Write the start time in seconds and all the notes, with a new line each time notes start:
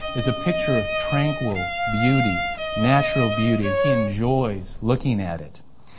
0.00 D#5
1.55 F5
2.57 D#5
3.62 C#5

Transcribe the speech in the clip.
is a picture of tranquil beauty, natural beauty, and he enjoys looking at it.